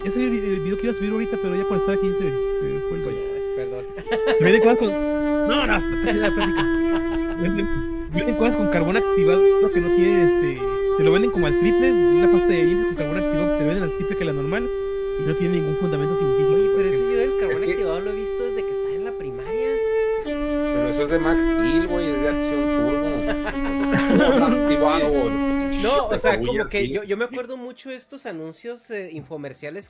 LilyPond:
\new Staff \with { instrumentName = "viola" } { \time 4/4 \tempo 4 = 74 g'1~ | g'4 a'4 d'4 e'4~ | e'2 d'4 g'4 | f'4 g'4 f'2 |
d'4 g'2.~ | g'1 | a'4 d'4 e'4 d'4~ | d'4 cis'4 d'4 cis'4 | }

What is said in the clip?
Ese es el video que iba a subir ahorita, pero ya por estar aquí ya se, se fue el rollo. perdón. Se venden cosas con. No, no, está chida la plática. Venden cosas con carbón activado que no tienen este. Te lo venden como al triple, una pasta de dientes con carbón activado, te lo venden al triple que la normal y no tiene ningún fundamento científico. Oye, pero eso yo del carbón activado lo he visto desde que está en la primaria. Pero eso es de Max Steel, güey, es de acción turbo. O sea, está activado. No, o sea, como que yo, yo, me acuerdo mucho de estos anuncios eh, infomerciales